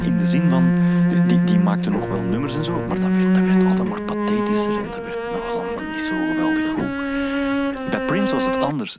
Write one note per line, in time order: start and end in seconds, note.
0.00 1.91 F3
1.96 2.89 A#2
2.89 3.86 F#3
3.88 4.84 G#3
4.84 5.78 A#3
5.78 6.75 D#4
6.80 7.74 C#4
7.74 8.71 C4